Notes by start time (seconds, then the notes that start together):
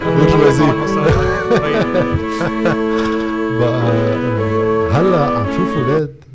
0.00 E3 G#3 E4 B4
0.52 A3 C#5
0.83 G3
1.07 F#3 F#4 D5
1.62 G#3 B3 E4
2.16 A3 C#5
3.83 G#3 B3 B4
4.37 A3 C#5
4.91 G#3 B3 D5
5.44 A3 C#4 C#5
5.71 D#4 F#4
5.89 D4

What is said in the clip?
معهم مصاري أكثر يعني بقى آه، هلا عم شوف أولاد